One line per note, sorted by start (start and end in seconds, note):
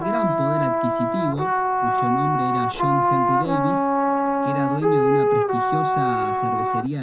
0.00 1.36 E4
1.38 2.74 F#4
2.78 3.45 F4
3.45 4.81 C#4
4.81 5.48 G#4
5.48 6.84 F#4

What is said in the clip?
gran poder adquisitivo, cuyo nombre era John Henry Davis, que era dueño de una prestigiosa cervecería